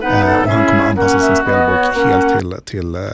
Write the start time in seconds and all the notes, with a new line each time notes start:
0.00 B3 D#4 B4 F#5
0.26 A4
0.44 C#4 E4 G#4 E5
0.95 A#3 C#4 F#4 F#5
1.20 E5
1.44 B3 D#5
1.69 C#5
1.93 A#3 C#4 F#5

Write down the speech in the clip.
och han kommer anpassa sin spelbok helt till, till